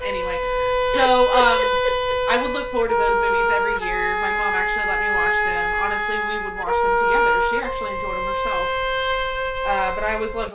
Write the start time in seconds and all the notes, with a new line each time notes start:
0.00 B4
2.87 A#4
3.80 G#4
6.67 A#4
7.63 C5